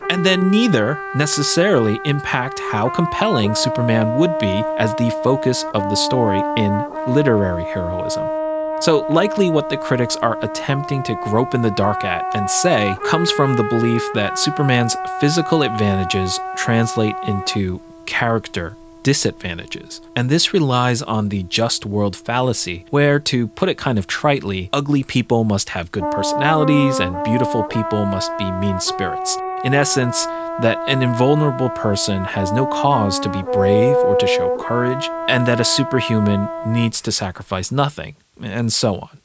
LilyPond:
\new Staff \with { instrumentName = "trombone" } { \time 4/4 \tempo 4 = 52 g'2~ g'8 f'8 dis'4~ | dis'4 d'4 dis'2~ | dis'4~ dis'16 f'4 fis'4 gis'8.~ | gis'16 fis'2. e'8.~ |
e'1~ | e'2~ e'8 d'8 c'8 d'8 | e'4 fis'4 e'2 | d'8 cis'8 b4 e'2 | }